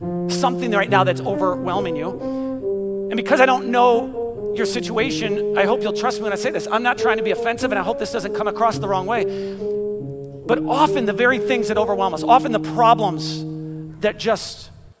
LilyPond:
\new Staff \with { instrumentName = "tuba" } { \time 4/4 \tempo 4 = 138 f2 c4 d'8 c'8 | b4 c'4 g2~ | g4 c'8 ais8 gis8 g8 f8 dis8 | gis1 |
a4 ais8 c'8 cis'4 gis4 | cis4 g4 gis4 cis4 | dis4 g4 gis4 ais4 | dis1 | }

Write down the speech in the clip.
something right now that's overwhelming you. And because I don't know your situation, I hope you'll trust me when I say this. I'm not trying to be offensive, and I hope this doesn't come across the wrong way. But often, the very things that overwhelm us, often the problems that just